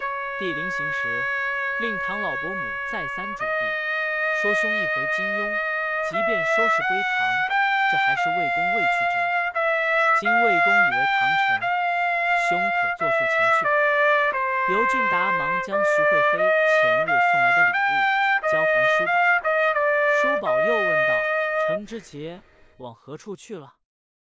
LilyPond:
\new Staff \with { instrumentName = "trumpet" } { \time 4/4 \tempo 4 = 88 cis''1~ | cis''4 dis''2.~ | dis''4 e''4 fis''4 g''4 | f''2 e''4 f''4 |
g''4 f''2 e''4 | d''4 c''2 d''4 | dis''4 f''4 g''4 dis''4 | f''8 dis''8 d''4 dis''2 | }